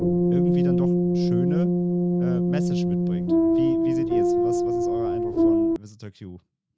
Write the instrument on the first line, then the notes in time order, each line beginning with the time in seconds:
tuba
0.00 F3
3.27 E4
4.09 F4
5.35 E4